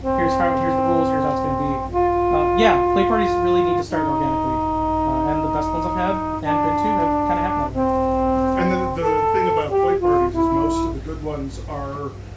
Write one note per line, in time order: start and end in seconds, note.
0.00 1.90 C4
1.90 3.83 F4
3.88 6.41 D#4
6.41 7.70 D4
7.70 8.99 C4
9.00 9.64 A4
9.67 9.98 G4
9.98 10.30 F4
10.31 10.95 E4